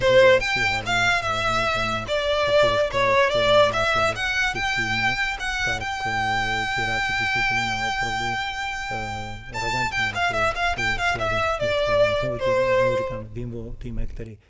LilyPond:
\new Staff \with { instrumentName = "violin" } { \time 4/4 \tempo 4 = 145 c''4 g''4 f''4 e''4~ | e''4 d''2 cis''4 | d''4 e''4 fis''4 g''4~ | g''4 fis''4 g''2~ |
g''1~ | g''2. a''4 | g''8 f''8 e''8 f''8 g''8 f''8 e''4 | d''2 c''2 | }